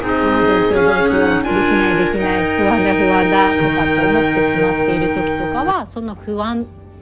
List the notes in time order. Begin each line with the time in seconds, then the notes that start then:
0.00 C4 D#4 G#4
0.07 D#5
0.74 C#4 F5
1.09 D#4 F#5
1.43 D4 F4 A#4 G#5
2.15 D#4 G5
3.60 D#3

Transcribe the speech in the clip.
ああどうしようどうしようできないできない不安だ不安だとかって思ってしまっている時とかはその不安